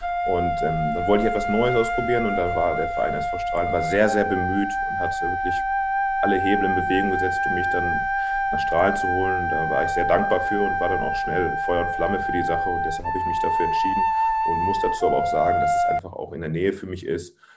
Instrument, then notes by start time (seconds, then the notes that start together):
flute
0.00 F5
4.01 G5
13.02 A5
15.00 F5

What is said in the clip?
Und ähm, dann wollte ich etwas Neues ausprobieren und dann war der Verein SV Strahlen war sehr, sehr bemüht und hat wirklich alle Hebel in Bewegung gesetzt, um mich dann nach Strahlen zu holen. Da war ich sehr dankbar für und war dann auch schnell Feuer und Flamme für die Sache und deshalb habe ich mich dafür entschieden und muss dazu aber auch sagen, dass es einfach auch in der Nähe für mich ist,